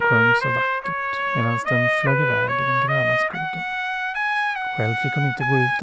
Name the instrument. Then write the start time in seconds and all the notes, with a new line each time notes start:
trumpet
0.00 A#4
0.40 C5
0.83 C#5
1.65 D#5
2.06 B4
2.48 C#5
2.88 D#5
3.33 F#5
4.15 G#5
4.55 F#5
5.39 G#5